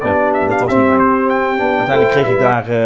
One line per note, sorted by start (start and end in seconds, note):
0.00 0.65 B3
0.00 0.67 D4
0.00 1.91 G4
0.00 0.32 D5
0.33 0.49 E5
0.50 0.66 F5
0.67 1.59 C4
0.67 1.57 C4
0.67 0.98 E5
0.98 1.29 C5
1.29 2.23 G5
1.57 1.91 B3
1.57 1.88 D4
1.91 2.24 A3
1.91 2.53 E4
1.91 2.22 C5
2.22 2.53 G3
2.22 2.53 B4
2.22 2.53 E5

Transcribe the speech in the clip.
Ja. En dat was niet mijn ding. Uiteindelijk kreeg ik daar